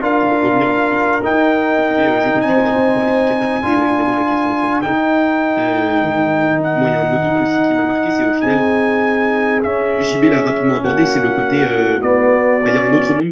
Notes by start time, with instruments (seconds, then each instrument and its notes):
0.00 tuba D4, trombone F4, horn A#4, trumpet F5
1.23 trombone D#4, tuba D#4, trumpet G5
2.41 tuba C4, horn C5, trumpet G#5
3.62 tuba D4, trombone F4, horn A#4
4.81 trombone D#4, tuba D#4, trumpet G5
6.02 tuba D#3
6.63 trumpet F#5
7.23 tuba D#4
8.40 tuba C4, horn G#4, trumpet G#5
9.62 trombone C#4, tuba C#4, trumpet E5
10.83 tuba A#3, horn F#4, trumpet F#5
12.01 trombone B3, tuba B3, trumpet D5
12.64 trombone C#4